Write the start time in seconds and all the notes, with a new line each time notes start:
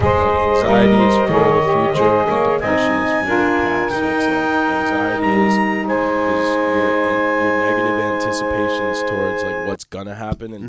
0.00 G#3 G#4 C5 D#5
0.65 G3 A#4
0.96 C5
1.28 D#3 G#4 C#5
1.62 G4
1.92 G#3 G#4 C5
2.28 A#3 C#5
2.60 C4 D#4 D#5 G#5
3.25 D4 F4 A#4
3.89 D#4 G5
5.20 G3 A#5
5.87 G#3 C5 G#5